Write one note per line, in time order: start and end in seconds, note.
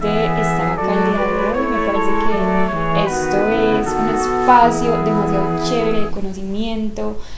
0.00 0.78 E3
0.00 0.77 B3
0.00 0.76 G#4
0.00 0.76 E5
0.76 1.16 F#3
0.76 1.53 F#4
0.76 1.14 A4
0.76 1.52 D5
1.16 1.54 G#3
1.16 1.53 B4
1.52 1.91 A3
1.52 2.30 E4
1.52 2.29 C#5
1.52 1.91 C#5
1.91 2.30 G#3
1.91 2.70 A4
2.30 2.71 F#3
2.30 3.08 A3
2.30 2.67 D5
2.67 3.08 E3
2.67 3.06 G#4
2.67 3.05 C#5
3.05 3.47 D#3
3.05 6.16 B3
3.05 3.44 F#4
3.05 3.82 B4
3.47 3.83 C#3
3.47 3.83 E4
3.83 4.22 D#3
3.83 4.60 F#4
3.83 4.61 A4
4.22 4.61 B2
4.61 6.15 E3
4.61 6.15 E4
4.61 6.15 G#4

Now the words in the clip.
de estar acá el día de hoy. Me parece que esto es un espacio demasiado chévere de conocimiento,